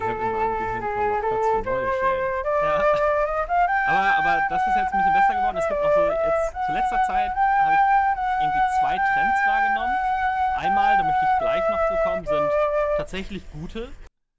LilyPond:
\new Staff \with { instrumentName = "flute" } { \time 4/4 \tempo 4 = 147 a'2 gis'4 a'4 | c''2 d''2 | dis''8 f''8 g''2 fis''4 | g''4 fis''8 e''8 d''4 e''4 |
fis''2 g''2 | fis''2 g''2 | fis''2 g''4 fis''4 | e''2 d''2 | }